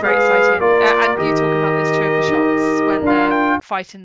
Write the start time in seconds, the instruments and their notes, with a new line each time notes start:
0.00 tuba G#3, trombone G#4, horn B4, trumpet F5
0.58 tuba A#3, trombone F4, horn A#4, trumpet D5
1.16 tuba D#3, trombone G4, trumpet D#5
2.27 tuba D#4
3.01 tuba D4, trombone F4, trumpet F5
3.30 trumpet G5